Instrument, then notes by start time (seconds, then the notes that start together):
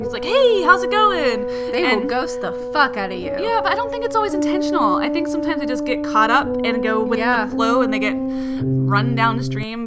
tuba
0.00 B3
3.21 C#4
4.28 D4
6.42 B3
7.51 C4
8.60 C3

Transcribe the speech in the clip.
he's like, "Hey, how's it going?" They and, will ghost the fuck out of you. Yeah, but I don't think it's always intentional. I think sometimes they just get caught up and go with yeah. the flow, and they get run downstream